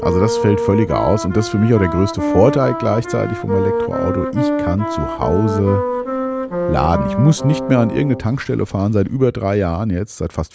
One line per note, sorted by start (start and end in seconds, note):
0.00 0.86 A#3
0.88 1.29 E4
1.29 1.72 F4
1.73 2.16 E4
2.16 2.59 D4
2.59 3.02 E4
3.03 3.46 F4
3.46 3.89 A#3
3.90 4.33 C4
4.33 4.76 D4
4.77 5.19 E4
5.19 5.62 A3
5.63 6.04 B3
6.04 6.47 C4
6.50 6.90 F3
6.90 7.34 G3
7.36 8.22 C3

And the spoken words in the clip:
Also das fällt völlig aus und das ist für mich auch der größte Vorteil gleichzeitig vom Elektroauto. Ich kann zu Hause laden. Ich muss nicht mehr an irgendeine Tankstelle fahren, seit über drei Jahren jetzt, seit fast